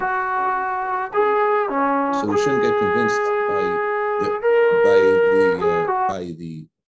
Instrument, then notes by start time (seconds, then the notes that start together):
trombone
0.00 F#4
1.13 G#4
1.69 C#4
2.31 G#4
4.42 A#4
5.60 G#4
5.87 F#4